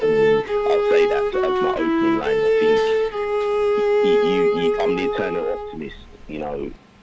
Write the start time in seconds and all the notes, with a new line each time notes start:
0.00 A4
0.47 G#4
1.32 F#4
1.78 E4
2.24 A4
3.11 G#4